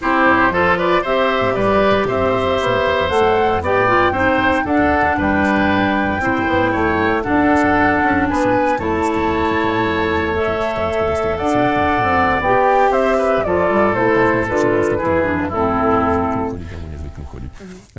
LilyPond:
<<
  \new Staff \with { instrumentName = "flute" } { \time 4/4 \tempo 4 = 116 c''4. d''8 e''4 d''4 | e''2 fis''4 g''4~ | g''4 fis''4 g''2~ | g''2 fis''2 |
gis''4 a''2. | e''2 fis''2 | g''4 e''4 d''4 c''4 | b'2 a'2 | }
  \new Staff \with { instrumentName = "oboe" } { \time 4/4 g'4 a'8 b'8 c''4 b'4 | c''2. d''4 | c''4 a'4 b'2 | c''4 cis''4 a'2 |
b'4 cis''2.~ | cis''2 d''2~ | d''4 c''8 b'8 a'2~ | a'4 gis'4 e'2 | }
  \new Staff \with { instrumentName = "clarinet" } { \time 4/4 e'4 f'4 g'2~ | g'2 a'4 g'8 f'8 | dis'4 d'2. | e'2 d'2~ |
d'4 e'2. | a'1 | g'2 f'4 e'4 | f'4 e'8 d'8 c'2 | }
  \new Staff \with { instrumentName = "bassoon" } { \time 4/4 c'4 f4 c'4 g4 | c'4 b4 a4 b4 | c'4 d'4 g2 | c'8 b8 a4 d'4. cis'8 |
b4 a2.~ | a2 d'4~ d'16 c'8. | b4 c'4 f8 g8 a4 | d4 e4 a,2 | }
>>